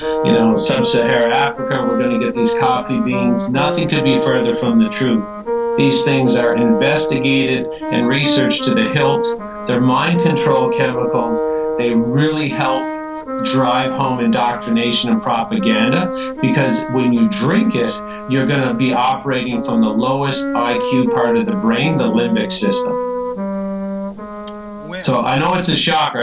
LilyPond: \new Staff \with { instrumentName = "bassoon" } { \time 4/4 \tempo 4 = 77 dis4 ais4 c'4 ais8 gis8 | g8 f8 dis4 gis4 ais4 | dis2 dis'8 d'8 c'8 ais8 | gis4 ais4 dis2 |
dis'4 c'4 gis2 | c'4 dis'4 gis2~ | gis4 cis4 cis'8 b8 ais8 gis8 | fis4 b4 g4 gis4 | }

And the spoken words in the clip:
you know, sub Saharan Africa. We're going to get these coffee beans. Nothing could be further from the truth. These things are investigated and researched to the hilt. They're mind control chemicals. They really help drive home indoctrination and propaganda because when you drink it, you're going to be operating from the lowest IQ part of the brain, the limbic system. when, so I know it's a shocker.